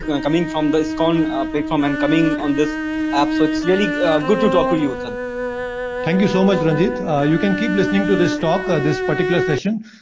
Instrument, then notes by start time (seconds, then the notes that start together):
cello
0.02 D#4
1.79 D4
2.42 D#4
3.62 D4
4.20 C4
4.77 B3
7.19 D4
8.41 F#4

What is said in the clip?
coming from the ISKCON platform and coming on this app. So it's really good to talk to you, sir. Thank you so much, Ranjit. You can keep listening to this talk, this particular session.